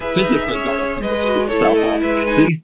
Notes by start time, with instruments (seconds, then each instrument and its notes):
0.00 cello E4, viola G#4, violin B4 E5
0.23 cello D#4
0.50 cello C#4, violin C#5
1.01 cello G#3, violin B4 D#5
1.24 viola F#4
1.47 cello A3, viola E4, violin A4 C#5
1.75 violin D#5
2.00 cello G#3, violin B4 E5
2.25 viola D#4, violin G#5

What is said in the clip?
physically got up and dusted yourself off. These